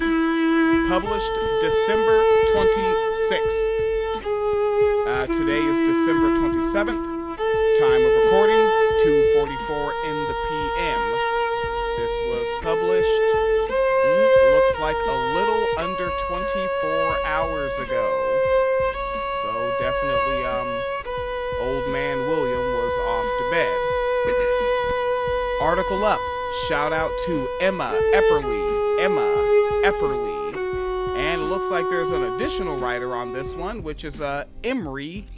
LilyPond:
\new Staff \with { instrumentName = "violin" } { \time 4/4 \tempo 4 = 57 e'4 a'2. | gis'4 e'2 a'4~ | a'4 ais'2. | a'4 c''4 ais'4 cis''4~ |
cis''4 c''4 cis''2 | b'1~ | b'2~ b'8 a'8 gis'4~ | gis'4 fis'2. | }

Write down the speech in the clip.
published December 26th. Uh, today is December 27th. Time of recording 2:44 in the PM. This was published mm, looks like a little under 24 hours ago. So definitely um Old Man William was off to bed. Article up. Shout out to Emma Epperly. Emma Epperly. And it looks like there's an additional writer on this one, which is uh, Emry